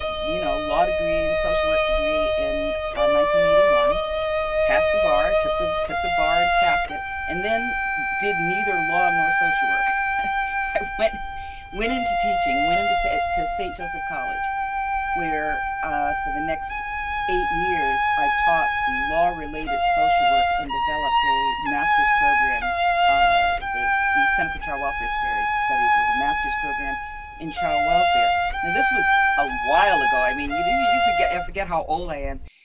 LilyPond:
\new Staff \with { instrumentName = "violin" } { \time 4/4 \tempo 4 = 61 dis''2. d''4 | dis''2 f''4 g''4~ | g''1 | f''2 g''2~ |
g''4 gis''2. | f''4 ais''4 gis''4 f''4 | g''4 gis''2. | f''4 g''4 gis''4 f''4 | }